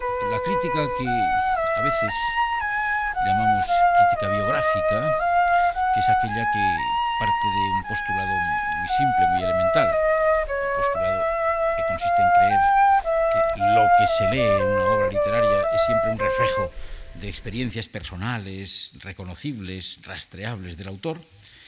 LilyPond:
\new Staff \with { instrumentName = "flute" } { \time 4/4 \tempo 4 = 115 b'2 fis''4 e''4 | ais''4 gis''4 fis''4 f''4 | dis''2 f''4 fis''4 | gis''4 ais''2 gis''4~ |
gis''4 fis''4 e''4 dis''4 | cis''4 e''2 f''4 | g''4 e''4 f''4 e''8 d''8 | c''4 d''4 e''4 c''4 | }